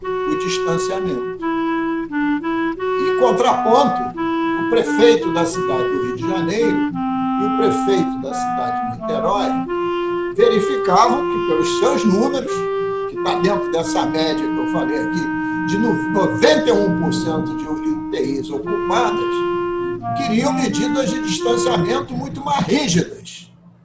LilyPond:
\new Staff \with { instrumentName = "clarinet" } { \time 4/4 \tempo 4 = 87 fis'2 e'4 d'8 e'8 | fis'4 b4 e'4 d'8 e'8 | fis'4 e'8 d'8 c'2 | b4 a8 c'8 f'4 g'4 |
f'2 g'4 f'4 | dis'1~ | dis'2. f'4~ | f'4 ais8 c'8 d'8 dis'8 f'4 | }